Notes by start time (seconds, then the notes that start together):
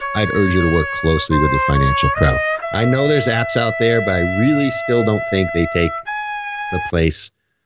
0.00 C#5
1.30 C5
1.72 C#5
2.14 D#5
2.61 E5
6.05 G#5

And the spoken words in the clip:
I'd urge you to work closely with your financial pro. I know there's apps out there, but I really still don't think they take the place